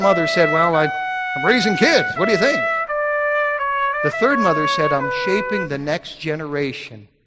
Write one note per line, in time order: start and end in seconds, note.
0.00 0.71 E5
0.72 2.15 F#5
2.15 2.86 E5
2.87 3.58 D5
3.58 3.93 C#5
3.93 4.10 D5
4.12 4.29 E5
4.29 4.99 C#5
4.99 5.70 B4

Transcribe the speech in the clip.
mother said, Well, I, I'm raising kids. What do you think? The third mother said, I'm shaping the next generation